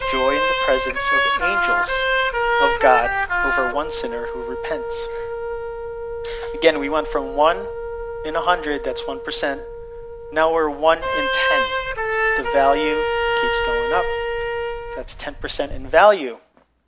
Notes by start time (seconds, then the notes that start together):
0.00 C5
0.94 C#5
1.40 F4
1.87 C5
2.32 A#4
2.79 A4
3.02 G4
3.29 F4
3.72 A#4
11.01 C5
11.96 A4
12.43 A#4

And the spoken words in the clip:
joy in the presence of angels of God over one sinner who repents. Again, we went from one in a hundred, that's 1%, now we're 1 in 10. The value keeps going up. That's 10% in value.